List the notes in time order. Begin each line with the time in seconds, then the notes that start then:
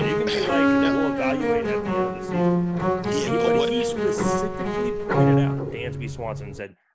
0.00 G#3
0.48 C#4
1.16 C4
1.40 A#3
1.63 G#3
1.86 F#3
2.32 F3
2.80 F#3
3.04 G#3
3.26 A#3
3.96 G#3
4.21 F#3
4.64 G#3
5.13 C#3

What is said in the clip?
Know. You can be like, no. we'll evaluate at the end of the season. Yeah, he, but, but what, he specifically pointed out Dansby Swanson and said,